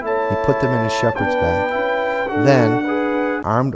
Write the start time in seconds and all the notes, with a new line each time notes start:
0.00 A3 E4 C#5 A5
1.15 B3 D4 B4 G5
1.70 C#4 E4
2.28 D4 F#4 A4 F#5
2.83 G#4 B4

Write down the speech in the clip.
he put them in his shepherd's bag. Then, armed